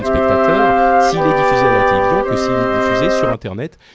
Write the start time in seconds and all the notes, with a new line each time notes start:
0.00 C4 G4 C5 E5
0.56 F5
1.12 B3 D5 G5
2.23 C4 C5 D#5